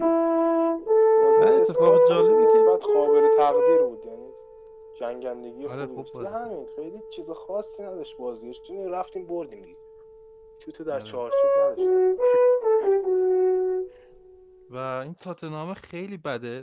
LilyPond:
\new Staff \with { instrumentName = "horn" } { \time 4/4 \tempo 4 = 138 e'2 a'2 | b'4 a'4. gis'8 a'4 | b'4 a'2.~ | a'1~ |
a'1~ | a'1~ | a'2 cis''4 fis'4 | b'4 a'8 g'8 fis'2 | }